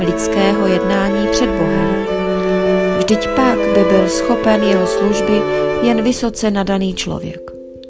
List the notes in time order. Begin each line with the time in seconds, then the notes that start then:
0.00 A3 E4 C#5
0.53 B3
1.04 A3 E4 A4
1.54 G3
2.05 F#3 F#4 D5
3.06 G#3 E4 B4 E5
3.56 D5
4.07 A3 C#5
4.59 F#4 A4
4.83 G4
5.09 D3 F#4 D5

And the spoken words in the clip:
lidského jednání před Bohem. Vždyť pak by byl schopen jeho služby jen vysoce nadaný člověk.